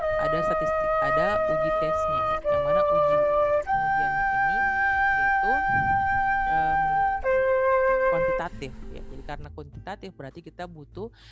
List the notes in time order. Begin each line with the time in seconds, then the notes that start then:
0.00 D#5
2.43 D5
3.65 G5
7.23 C5